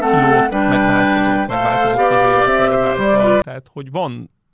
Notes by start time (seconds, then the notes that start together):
0.00 A3 C4 A4 F#5
0.50 G3 D4 B4 G5
1.48 A3 A4 C5 F5
1.95 B3 G4 D5
2.45 C4 E5
2.70 C5
2.97 G3 D5
3.18 F4 B4